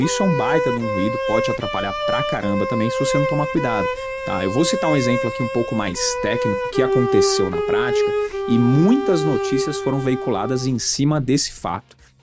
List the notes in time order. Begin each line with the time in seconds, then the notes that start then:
0.00 B4
0.80 C5
1.60 D5
2.40 C5
3.56 B4
3.95 C5
5.94 B4
6.72 G4
7.51 G#4
8.31 G4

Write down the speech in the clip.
Isso é um baita de um ruído, pode atrapalhar pra caramba também se você não tomar cuidado. Tá, eu vou citar um exemplo aqui um pouco mais técnico que aconteceu na prática e muitas notícias foram veiculadas em cima desse fato.